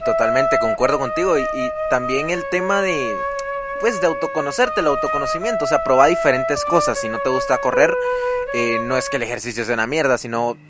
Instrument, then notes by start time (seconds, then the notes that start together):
flute
0.00 E5
0.78 D#5
2.31 C#5
4.62 D#5
5.40 E5
6.54 D5
6.94 C#5
7.70 B4
8.46 C#5